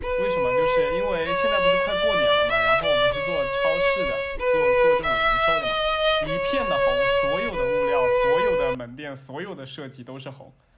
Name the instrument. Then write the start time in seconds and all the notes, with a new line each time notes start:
violin
0.02 B4
1.25 C#5
1.88 D5
2.49 E5
2.83 D5
3.12 C#5
4.39 B4
5.03 E5
5.62 D#5
6.27 C#5
7.52 B4